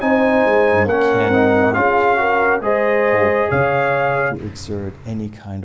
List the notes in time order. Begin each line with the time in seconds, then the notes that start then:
0.00 C4 D#4 C5 G#5
0.45 G#3
0.85 A#3 C#4 A#4 F#5
1.28 C4 D#4
1.73 C#4 F4 G#4 F5
2.16 F#4 A#4
2.60 G#3 G#4 C5 D#5
3.49 C#3 C#5 F5